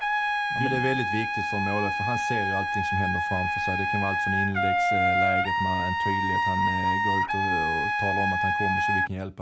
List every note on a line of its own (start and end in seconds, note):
0.00 4.54 G#5
4.54 5.44 F5
5.44 7.26 A#5
7.28 9.07 G#5